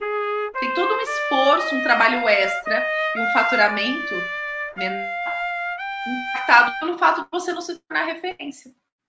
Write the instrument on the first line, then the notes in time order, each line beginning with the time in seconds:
trumpet
0.00 G#4
0.54 C5
1.06 D5
1.58 D#5
2.09 F5
2.65 D#5
3.16 F5
3.67 D5
4.77 F5
5.78 G5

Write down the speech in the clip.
Tem todo um esforço, um trabalho extra e um faturamento menor impactado pelo fato de você não se tornar referência.